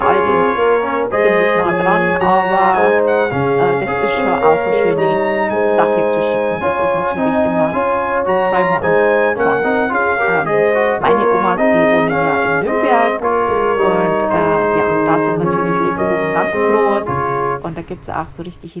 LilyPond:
<<
  \new Staff \with { instrumentName = "trumpet" } { \time 4/4 \tempo 4 = 109 cis''2 dis''4 gis''4 | ais''4 gis''8 fis''8 f''2~ | f''4 ais''4 gis''2~ | gis''2. ais''4 |
gis''4 fis''4 f''4 dis''4 | cis''4 dis''4 f''4 dis''4 | cis''2 c''2 | cis''4 dis''2 cis''4 | }
  \new Staff \with { instrumentName = "horn" } { \time 4/4 gis'4 ais'4 c''4 cis''4~ | cis''4 c''4 gis'4 cis''4~ | cis''2 c''2 | cis''4 dis''4 cis''2 |
c''4 ais'4 gis'8 ais'8 c''4 | ais'4 gis'2. | ais'2 gis'2~ | gis'4 ais'4 gis'2 | }
  \new Staff \with { instrumentName = "trombone" } { \time 4/4 f'4. cis'8 gis'2 | fis'8. f'16 dis'4 cis'4 gis'4 | ais'4 dis'2. | f'4 dis'4 f'4 fis'8 f'8 |
dis'4 cis'8 dis'8 f'8 g'8 gis'8 fis'8 | f'4 dis'4 cis'4 c'4 | f'4 dis'2. | cis'2 c'4 f'4 | }
  \new Staff \with { instrumentName = "tuba" } { \time 4/4 cis'8 c'8 ais4 gis4 f4 | fis4 gis4 cis4 cis'8 c'8 | ais8 gis8 g4 gis2 | cis'4 c'4 cis'4 fis4 |
gis4 ais8 c'8 cis'4 gis4 | ais4 c'4 cis'4 gis4 | ais8 gis8 g4 gis4 dis4 | f4 fis4 gis4 cis4 | }
>>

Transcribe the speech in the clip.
Aldi ziemlich nah dran, aber äh, das ist schon auch eine schöne Sache zu schicken. Das ist natürlich immer, freuen wir uns schon. Ähm, meine Omas, die wohnen ja in Nürnberg und äh, ja, da sind natürlich Lebkuchen ganz groß und da gibt es auch so richtige